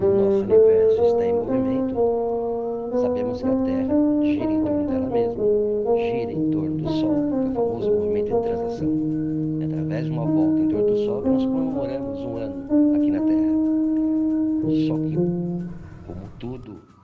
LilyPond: \new Staff \with { instrumentName = "tuba" } { \time 4/4 \tempo 4 = 123 g4 a4 ais4 c'4 | ais2 b4 c'4 | d'4 dis'8 d'8 c'8 ais8 gis4 | ais4 dis4 dis'8 d'8 c'8 ais8 |
gis4 ais4 dis2~ | dis4 dis'4 gis4 c'4 | cis'2 d'4 dis'4~ | dis'2 dis4 f4 | }